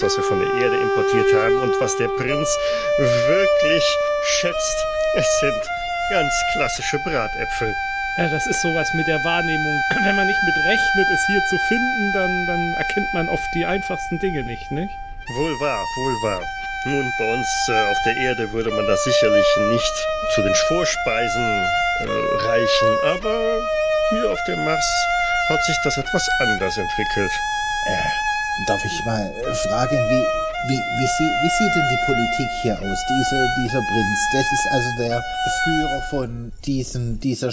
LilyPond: \new Staff \with { instrumentName = "violin" } { \time 4/4 \tempo 4 = 53 g'2 d''2 | dis''4 f''4 g''2~ | g''1~ | g''4. ais''4 g''4.~ |
g''8 d''4 dis''4 f''4 cis''8~ | cis''8 dis''4 f''4. fis''8 gis''8~ | gis''2 dis''4 f''4~ | f''4 fis''8. gis''4~ gis''16 fis''4 | }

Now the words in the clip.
was wir von der Erde importiert haben und was der Prinz wirklich schätzt. Es sind ganz klassische Bratäpfel. Ja, das ist sowas mit der Wahrnehmung. Wenn man nicht mit rechnet, es hier zu finden, dann, dann erkennt man oft die einfachsten Dinge nicht, nicht? Wohl wahr, wohl wahr. Nun, bei uns äh, auf der Erde würde man das sicherlich nicht zu den Vorspeisen äh, reichen, aber hier auf dem Mars hat sich das etwas anders entwickelt. Äh, darf ich mal äh, fragen, wie, wie, wie, sie, wie sieht denn die Politik hier aus? Dieser, dieser Prinz, das ist also der Führer von diesen, dieser